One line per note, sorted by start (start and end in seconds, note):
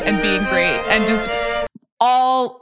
0.00 0.20 D#4
0.00 0.43 A#4
0.00 1.26 D#5
0.00 0.84 G5
0.20 0.40 D4
0.43 0.64 C4
0.43 1.27 C5
0.64 0.84 A#3
0.84 1.25 A3
0.84 1.67 F5
1.25 1.67 A#3
1.25 1.67 A#4
1.25 1.67 D5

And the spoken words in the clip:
and being great and just all